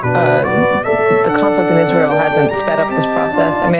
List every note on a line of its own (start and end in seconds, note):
0.00 0.44 B2
0.00 0.42 D4
0.00 0.41 F#4
0.00 0.43 B4
0.42 0.86 B3
0.42 0.84 F#4
0.42 0.84 B4
0.42 0.83 D5
0.83 1.27 A3
0.83 2.08 A4
0.83 1.05 D5
0.83 1.24 E5
1.05 1.25 C#5
1.26 1.87 D4
1.26 2.92 D5
1.26 2.09 F#5
1.87 2.07 C4
2.08 2.29 A#3
2.08 2.49 D4
2.08 2.48 G5
2.31 2.50 A3
2.48 2.89 G3
2.48 3.33 G4
2.48 2.90 A#5
2.89 3.30 C4
2.89 3.34 D#5
2.89 3.73 A5
3.30 3.51 D4
3.30 3.73 F4
3.30 3.73 D5
3.52 3.62 D#4
3.64 3.73 D4